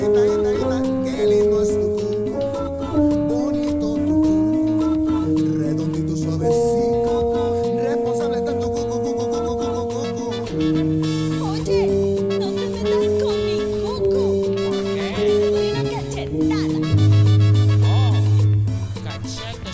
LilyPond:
\new Staff \with { instrumentName = "tuba" } { \time 4/4 \tempo 4 = 103 gis4 c'4 gis2 | cis'4 d'2 dis'4~ | dis'4 dis2 ais4~ | ais1~ |
ais2 dis2 | g2 gis2 | g2 gis4 cis4 | dis4 gis,2. | }